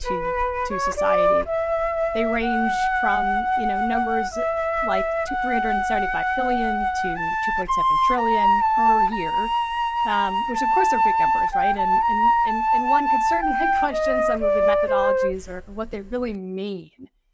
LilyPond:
\new Staff \with { instrumentName = "flute" } { \time 4/4 \tempo 4 = 125 b'4. cis''8 d''4 e''4~ | e''4 fis''2.~ | fis''4 e''2 fis''4~ | fis''2. a''4 |
c'''4 ais''4 a''4 ais''4~ | ais''2 a''2 | g''8 a''8 ais''4 a''2 | g''4 dis''4 d''4 c''4 | }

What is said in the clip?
to to society. They range from, you know, numbers like 375 billion to 2.7 trillion per year, um, which of course are big numbers, right? And, and, and, and one could certainly question some of the methodologies or what they really mean.